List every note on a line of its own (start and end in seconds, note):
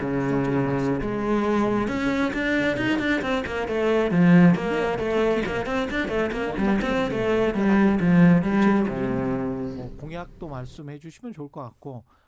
0.00 1.00 C#3
1.00 1.87 G#3
1.87 2.32 C#4
2.33 2.77 D4
2.77 2.99 D#4
2.99 3.21 D4
3.21 3.43 C4
3.46 3.67 A#3
3.67 4.11 A3
4.11 4.55 F3
4.55 4.98 A#3
4.98 5.43 A3
5.45 5.65 A#3
5.65 5.88 C4
5.90 6.08 D4
6.08 6.30 A3
6.32 6.54 A#3
6.58 6.80 G3
6.81 7.11 C4
7.11 7.54 A3
7.54 7.98 G3
8.00 8.42 F3
8.42 8.86 G3
8.88 9.77 C3